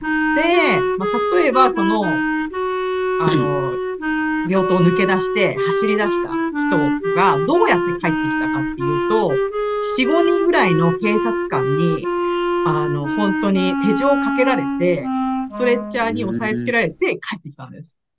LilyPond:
\new Staff \with { instrumentName = "clarinet" } { \time 4/4 \tempo 4 = 120 dis'4 fis'4 gis'4 fis'8 e'8 | dis'4 fis'2. | dis'4 fis'2 g'4 | f'8 e'8 d'4 g'4 f'4 |
dis'4. f'4 g'8 gis'4 | g'4 fis'4 f'4 g'4 | f'2 dis'4 cis'4~ | cis'2 c'4 gis4 | }